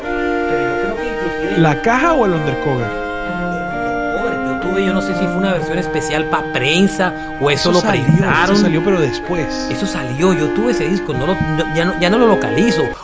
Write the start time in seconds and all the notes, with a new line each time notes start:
0.00 D4 F4 A#4 F5
0.92 D#4 G5
1.42 D4
1.86 C4 C5
2.33 A#3
2.79 G#3 F5
3.27 F3
3.69 A#3 D4 A#4
4.15 G#3 C4
4.62 G3 D4
5.11 F3
5.54 D#3 D#4 G5
7.37 D#4
8.32 D4 F4 G#5
9.23 C4 D#4
10.17 D4 F4
11.10 D#4 G5
12.02 C4 G#4 G#5
12.46 A#4